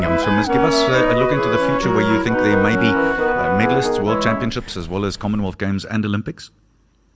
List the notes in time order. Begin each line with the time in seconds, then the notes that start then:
0.00 G#3 E4 B4 E5
0.22 D#4 G#5
0.45 A#3 C#4 C#5 F#5
0.71 E5
0.90 B3 D#4 D#5
1.14 F#4 B4
1.31 E3 G#4 C#5
1.57 C#4
1.80 F#3 F#4 A#4
2.04 E4
2.24 B2 D#4 F#4 B4
2.48 D#3
2.70 F#3 C#4 A#4
2.92 E3
3.14 D#3 B3 B4
3.35 B2
3.60 E3 G#4
3.82 D#3
4.04 E3 G#3 E4 C#5
4.25 C#3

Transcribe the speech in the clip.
young swimmers. Give us a, a look into the future where you think there may be uh, medalists, world championships, as well as Commonwealth Games and Olympics.